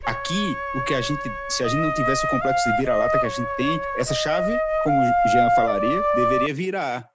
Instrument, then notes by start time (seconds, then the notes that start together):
flute
0.03 C#5
1.63 D#5
2.41 F5
2.84 D#5
3.23 C#5
4.05 D#5
4.86 F5
5.67 D5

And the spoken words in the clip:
Aqui, o que a gente. Se a gente não tivesse o complexo de vira-lata que a gente tem, essa chave, como o Jean falaria, deveria virar.